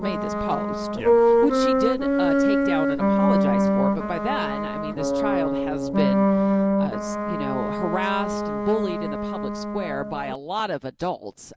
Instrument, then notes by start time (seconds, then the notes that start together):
bassoon
0.00 G#3
1.03 A#3
1.48 C4
1.98 C#4
2.98 G3
3.97 G#3
4.94 C#3
5.92 G3
6.89 G#3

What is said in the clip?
made this post Yeah. which she did uh, take down and apologize for. But by then, I mean, this child has been, uh, you know, harassed and bullied in the public square by a lot of adults